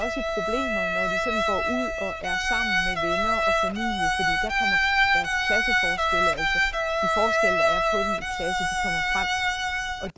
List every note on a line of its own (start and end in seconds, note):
0.00 2.23 E5
2.23 2.95 F#5
2.95 3.70 E5
3.75 4.49 F#5
4.49 5.24 G5
5.24 5.97 F#5
5.97 6.35 E5
6.37 6.73 G5
6.73 8.21 E5
8.21 10.08 F#5